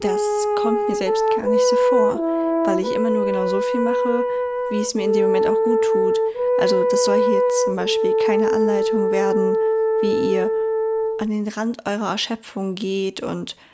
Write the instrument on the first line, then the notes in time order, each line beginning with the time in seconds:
horn
0.00 G#4
1.05 A4
1.43 B4
2.13 E4
2.82 B4
4.94 A4
6.35 B4
7.76 A4